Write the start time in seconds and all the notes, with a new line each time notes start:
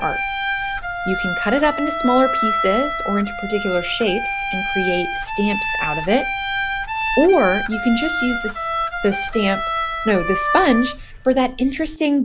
0.00 G5
0.81 F5
1.62 E5
3.24 F5
4.05 G5
5.27 A5
6.08 G5
6.87 A5
7.28 G5
7.71 F5
8.55 E5
8.90 F5
9.10 G5
9.32 E5
10.14 D5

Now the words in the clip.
art. You can cut it up into smaller pieces or into particular shapes and create stamps out of it. Or you can just use this, the stamp, no, the sponge for that interesting